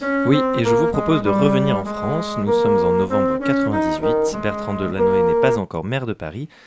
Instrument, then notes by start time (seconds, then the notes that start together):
bassoon
0.01 C#4
0.31 C4
0.64 A#3
0.92 G#3
1.23 G3
1.84 G#3
2.45 A#3
3.09 C4
3.39 C#4
3.71 D#4
4.00 D#3
4.31 G#3
4.97 A#3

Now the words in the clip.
Oui, et je vous propose de revenir en France. Nous sommes en novembre 98. Bertrand Delanoë n'est pas encore maire de Paris